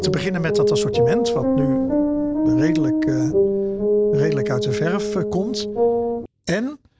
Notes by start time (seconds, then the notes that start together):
0.00 F#3
0.46 G#3
0.93 A#3
1.41 C4
1.89 D4
2.34 D#4
3.32 G3
3.77 G#3
5.76 A#3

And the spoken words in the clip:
Te beginnen met dat assortiment, wat nu redelijk, redelijk uit de verf komt. En